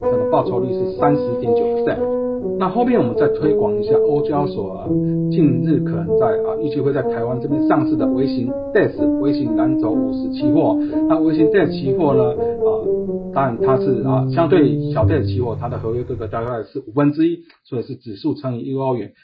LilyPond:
\new Staff \with { instrumentName = "tuba" } { \time 4/4 \tempo 4 = 124 b4 fis4 b4 ais4 | b4 fis4 b8 a8 gis4 | a4 fis4 e2~ | e8 a2 ais4 dis'8~ |
dis'8 c'4 cis'4 d'4 dis'8~ | dis'8 c'4 d'4 dis'4 a8 | f8 g8 a8 ais8 a8 g8 fis4 | g4 c4 d4 g,4 | }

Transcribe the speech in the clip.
整个报酬率是三十点九 percent。那后面我们再推广一下欧交所啊，近日可能在啊预计会在台湾这边上市的微型 DEX 微型蓝筹五十期货。那微型 DEX 期货呢啊，当然它是啊相对小 DEX 期货，它的合约规格大概是五分之一，所以是指数乘以一欧元。